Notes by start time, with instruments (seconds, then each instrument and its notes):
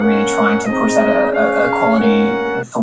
0.00 tuba A#3, trombone C#4, horn A#4, trumpet F#5
0.65 tuba C4, trombone D#4, horn G#4, trumpet D#5
1.29 tuba C#4, trombone C#4, trumpet F5
1.97 tuba A#3, horn A#4, trumpet F#5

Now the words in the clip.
really trying to push that uh, uh, equality for